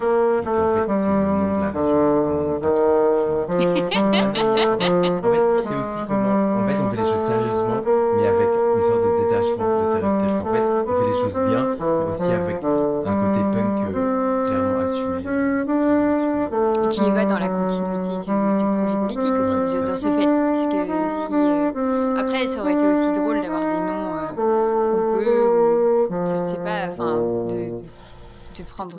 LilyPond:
\new Staff \with { instrumentName = "bassoon" } { \time 4/4 \tempo 4 = 69 ais8 a8 g4 d4 dis4 | f8 g8 a8 f8 ais8 gis8 g4 | a4 ais2 a8 g8 | a8 b8 c'8 e8 f8 d8 g4 |
c'4. cis'8 d'4 a8 g8 | fis4 g4 c'4 d'4 | dis'8 d'8 c'4 d'4 dis'4 | a4 ais4 f4 ais,4 | }